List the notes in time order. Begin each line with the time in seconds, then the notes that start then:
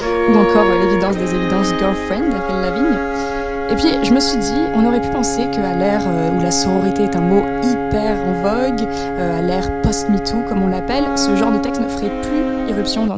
0.00 A#3 F4 A#4 C#5
1.08 C4 D#4 G#4
1.14 D#5
2.19 C#4 F5
4.36 C#3
10.93 C#4
12.01 C4 D#4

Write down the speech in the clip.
ou encore euh, l'évidence des évidences Girlfriend d'Avril Lavigne. Et puis, je me suis dit, on aurait pu penser qu'à l'ère euh, où la sororité est un mot hyper en vogue, à l'ère post-MeToo, comme on l'appelle, ce genre de texte ne ferait plus irruption dans